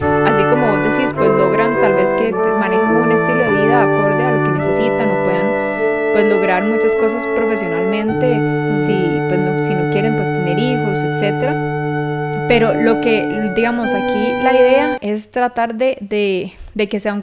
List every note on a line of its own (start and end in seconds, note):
0.00 1.14 D3
0.00 1.14 D4
0.00 1.13 F#4
0.00 0.55 A4
0.55 1.12 B4
1.13 1.73 A3
1.13 1.72 C4
1.13 2.29 E4
1.13 2.31 C5
1.73 2.27 G3
1.73 2.30 B3
2.27 2.85 F#3
2.27 3.46 A3
2.27 3.45 A4
2.27 4.58 D5
2.86 3.44 E3
3.45 4.60 D3
3.45 6.94 D4
3.45 4.01 G4
4.01 4.59 F#4
4.58 5.75 G3
4.58 5.79 B4
4.58 8.05 E5
5.76 8.06 A3
5.76 13.86 A4
6.94 8.09 C#4
8.07 12.70 D3
8.07 14.98 D4
8.07 13.82 F#5
12.70 13.28 D4
13.28 13.82 C#4
13.82 14.97 B3
13.82 14.98 B4
13.82 14.98 G5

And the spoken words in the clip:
así como vos decís, pues logran tal vez que manejen un estilo de vida acorde a lo que necesitan o puedan pues lograr muchas cosas profesionalmente, si, pues no, si no quieren pues tener hijos, etcétera. Pero lo que, digamos, aquí la idea es tratar de, de, de, que sea un